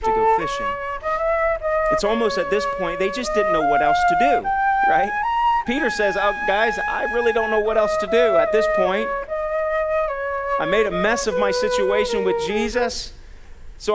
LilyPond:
\new Staff \with { instrumentName = "flute" } { \time 4/4 \tempo 4 = 149 a'4 cis''4. dis''8 e''4 | dis''4 cis''2. | dis''4 f''2 g''4~ | g''8 gis''8 ais''4 gis''2~ |
gis''2. dis''4 | e''4 dis''4 cis''4 dis''4~ | dis''4 cis''2 dis''8 cis''8 | b'2 ais'4 gis'8 ais'16 b'16 | }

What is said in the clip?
to go fishing. It's almost at this point, they just didn't know what else to do, right? Peter says, oh, Guys, I really don't know what else to do at this point. I made a mess of my situation with Jesus, so